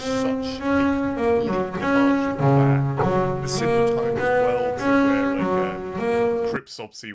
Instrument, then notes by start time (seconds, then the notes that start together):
double bass
0.00 C4
0.60 C#4
1.17 A#3
1.46 F#3
1.80 C#4
2.39 C#3
3.02 F#3
3.57 A#3
4.18 B3
4.79 C#4
5.39 F#3
5.98 A#3